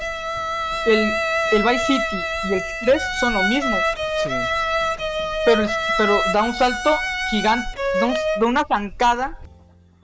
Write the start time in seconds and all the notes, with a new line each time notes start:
0.00 E5
2.93 F#5
3.61 E5
3.96 D#5
4.28 E5
4.98 D#5
5.67 E5
6.38 F#5
7.76 C#5
8.08 D#5